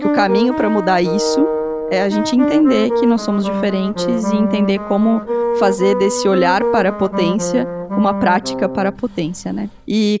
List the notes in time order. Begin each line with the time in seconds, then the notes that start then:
0.00 D4
0.27 A#3
0.48 D#4
1.02 D#3
2.09 D#4
2.37 D4
2.63 C4
2.88 A#3
3.16 G#3
3.42 G3
3.66 G#3
3.94 F3
4.21 G3
4.74 G#3
5.26 A#3
5.76 B3
6.29 C4
6.58 A#3
6.84 G#3
7.11 G3
7.36 F3
7.88 G3
8.40 C3